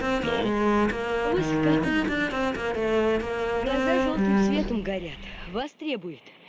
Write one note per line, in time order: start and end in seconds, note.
0.00 0.22 C4
0.22 0.43 A#3
0.43 0.89 G#3
0.90 1.37 A#3
1.37 1.83 D#3
1.83 2.06 D#4
2.08 2.31 D4
2.31 2.54 C4
2.55 2.75 A#3
2.75 3.20 A3
3.20 3.67 A#3
3.67 4.13 C4
4.15 4.62 G3